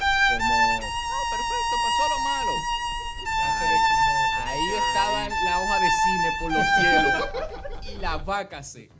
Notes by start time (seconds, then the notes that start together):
0.00 G5
0.39 A5
0.81 A#5
3.25 A5
4.45 A#5
5.29 A5
6.49 G5